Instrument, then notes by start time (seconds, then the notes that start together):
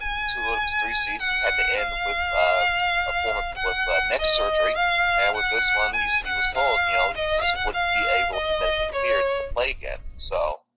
violin
0.00 G#5
1.19 F#5
1.76 F5
3.55 F#5
4.19 D#5
4.75 F5
5.34 F#5
5.92 G#5
6.24 F#5
6.54 F5
7.15 D#5
7.41 F5
7.55 F#5
7.73 F5
8.32 D#5
8.92 C#5